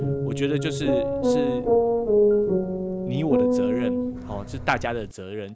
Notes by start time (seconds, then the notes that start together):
0.00 C#3
0.85 C#4
1.22 B3
1.66 A#3
2.05 G#3
2.48 F#3
3.29 B3